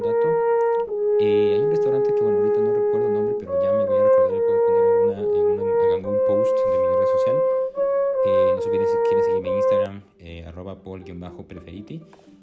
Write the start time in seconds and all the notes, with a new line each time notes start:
0.00 A#4
0.87 G#4
3.46 C#5
3.87 C5
4.29 A#4
5.17 G#4
5.57 A#4
6.03 C5
7.74 C#5
8.14 C5
8.57 A#4
9.43 C5